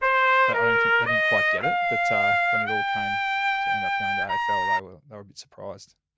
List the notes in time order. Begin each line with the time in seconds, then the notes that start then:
0.01 C5
0.54 A#4
1.05 D#5
1.62 F5
2.66 G5
4.28 A#5